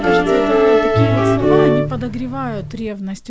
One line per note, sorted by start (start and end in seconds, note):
0.00 0.24 F3
0.00 0.92 D4
0.00 0.25 A4
0.00 0.24 F5
0.24 0.47 G3
0.24 0.49 A#4
0.24 1.39 E5
0.47 0.93 A3
0.47 1.16 A4
0.94 1.40 A2
0.94 1.40 C#4
1.16 1.38 G4
1.38 1.86 D3
1.38 1.85 A3
1.38 1.84 F#4
1.38 1.87 D5